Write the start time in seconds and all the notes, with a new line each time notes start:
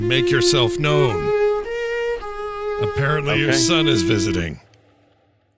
0.01 F4
0.84 F#4
1.09 G#4
1.64 A#4
2.20 G#4
3.32 E4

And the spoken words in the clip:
make yourself known. Apparently, your son is visiting.